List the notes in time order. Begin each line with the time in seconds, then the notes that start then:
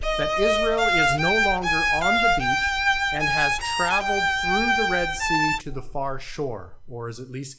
0.02 D#5
0.78 F5
1.18 G5
1.63 G#5
2.01 F5
2.39 G5
3.19 G#5
3.60 A#5
3.90 G#5
4.00 G5
5.19 A5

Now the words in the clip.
that Israel is no longer on the beach and has traveled through the Red Sea to the far shore, or is at least